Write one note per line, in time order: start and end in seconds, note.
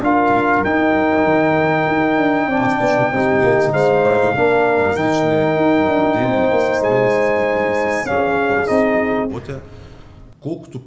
0.00 0.62 D4
0.00 0.65 F4
0.00 2.48 A#4
0.00 0.64 F5
0.64 1.24 D#4
0.64 2.51 D#4
0.64 3.73 G5
1.24 1.86 D#3
1.87 2.17 D#4
2.17 2.47 D4
2.47 2.77 C4
2.47 3.13 D4
2.47 3.10 D5
2.80 3.11 B3
3.11 3.42 C4
3.11 4.35 D#4
3.11 3.72 G4
3.43 3.72 A#3
3.72 4.34 G#3
3.72 4.34 C5
3.72 4.95 F5
4.34 4.95 A#3
4.34 4.96 D4
4.34 6.20 A#4
4.95 5.56 D#3
4.95 8.06 D#4
4.95 6.81 G5
5.56 5.87 D#4
5.87 6.18 D4
6.20 6.50 C4
6.20 8.07 C5
6.50 6.80 A#3
6.80 8.03 G#3
6.80 8.06 G#5
8.05 8.67 C#4
8.05 8.66 C#4
8.05 9.33 G#4
8.05 8.67 F5
8.66 9.31 C4
8.66 9.28 D#4
8.66 9.28 D#5